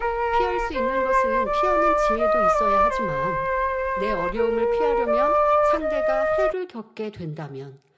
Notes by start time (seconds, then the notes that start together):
0.00 A#4
0.74 C5
1.45 D5
2.18 D#5
2.53 D5
2.89 C5
4.34 A#4
5.06 D5
5.80 D#5